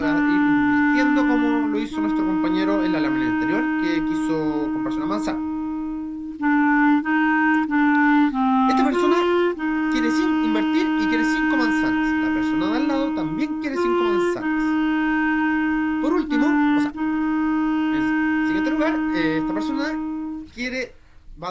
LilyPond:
\new Staff \with { instrumentName = "clarinet" } { \time 4/4 \tempo 4 = 94 d'2. dis'4~ | dis'1~ | dis'2 d'4 dis'4 | d'4 c'4 f'4 dis'4~ |
dis'1~ | dis'4. f'4 dis'4.~ | dis'4. d'4 dis'4.~ | dis'1 | }